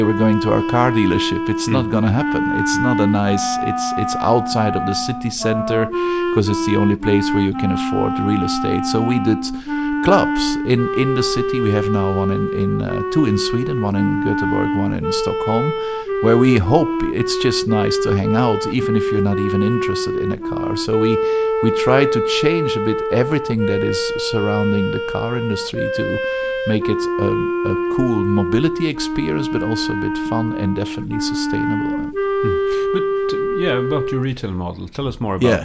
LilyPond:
\new Staff \with { instrumentName = "clarinet" } { \time 4/4 \tempo 4 = 56 e'2 d'4 b4~ | b4 a8 f'8 e'8 d'8 c'4~ | c'4 d'4 g'2 | fis'4 d'4 a'4 g'8 e'8 |
fis'8 g'8 a'8 g'8 fis'4 e'8 a'8~ | a'2 ais'2 | c''4 f'2 dis'4~ | dis'4 d'4 g'2 | }